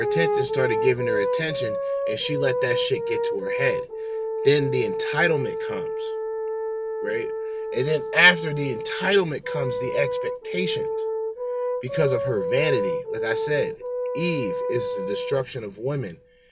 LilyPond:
\new Staff \with { instrumentName = "horn" } { \time 4/4 \tempo 4 = 124 gis'4 a'4 b'4 cis''4~ | cis''8 b'4. ais'4 b'4 | a'1~ | a'1~ |
a'2.~ a'8 b'8~ | b'4. a'2 b'8~ | b'8 cis''4 b'4. a'4~ | a'8 b'2.~ b'8 | }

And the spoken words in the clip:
attention started giving her attention and she let that shit get to her head. Then the entitlement comes, right? And then after the entitlement comes the expectations because of her vanity. Like I said, Eve is the destruction of women.